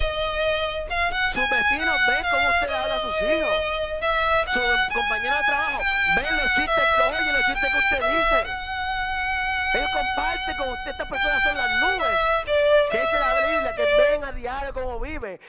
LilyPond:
\new Staff \with { instrumentName = "violin" } { \time 4/4 \tempo 4 = 135 dis''2 f''8 fis''8 gis''4 | fis''4 f''4 dis''2~ | dis''4 e''4 fis''4 gis''4~ | gis''4 g''4 fis''4 e''4 |
fis''4 g''4 e''4 fis''4~ | fis''1~ | fis''4 g''4 fis''4 e''4 | d''4 e''2 d''4 | }